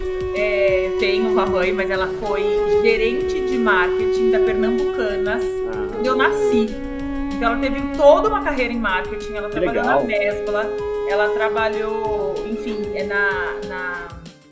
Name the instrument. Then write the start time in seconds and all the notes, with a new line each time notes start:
viola
0.00 F#4
2.22 G#4
2.95 F#4
5.93 G#4
6.67 C#4
8.90 G#4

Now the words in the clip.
é, tenho uma mãe, mas ela foi gerente de marketing da Pernambucanas ah, quando eu nasci. Então ela teve toda uma carreira em marketing, ela trabalhou legal. na Mesbla ela trabalhou, enfim, é na, na,